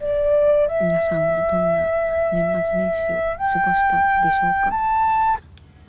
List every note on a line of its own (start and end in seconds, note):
0.00 0.67 D5
0.67 3.36 E5
3.36 4.70 G5
4.70 5.37 A5